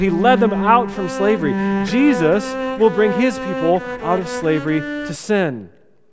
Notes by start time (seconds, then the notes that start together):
0.01 G3
0.94 C4
1.40 G3
1.90 B3
2.33 C4
2.81 B3
3.27 C4
3.77 B3
3.99 A3
4.22 B3
4.44 C#4
4.68 D4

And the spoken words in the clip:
He led them out from slavery. Jesus will bring his people out of slavery to sin.